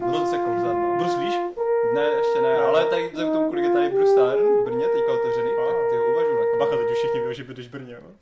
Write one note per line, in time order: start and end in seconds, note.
0.00 1.54 F4
1.57 3.12 A#4
3.13 3.51 D#4
3.51 3.90 F4
3.90 4.28 G4
4.28 4.65 G#4
4.65 7.38 A#4